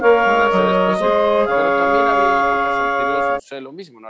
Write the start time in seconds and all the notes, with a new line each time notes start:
0.00 A#3 A#4 C#5 F5
0.25 G#3
0.49 F#3 D#5
0.99 G#3 G#4 C5
1.45 C#3 C#5 F5